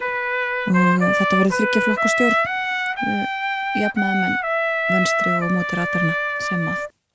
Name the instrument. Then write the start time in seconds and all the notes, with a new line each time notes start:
trumpet
0.00 B4
0.73 C5
1.00 D5
1.50 B4
1.96 E5
2.46 F#5
2.96 G5
3.95 F#5
4.43 E5
5.41 D5